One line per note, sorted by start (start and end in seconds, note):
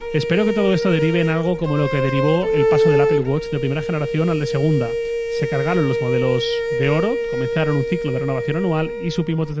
0.00 1.63 A#4
1.64 2.42 C5
2.42 3.23 A4
3.25 9.53 A#4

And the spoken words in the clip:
Espero que todo esto derive en algo como lo que derivó el paso del Apple Watch de primera generación al de segunda. Se cargaron los modelos de oro, comenzaron un ciclo de renovación anual y supimos desde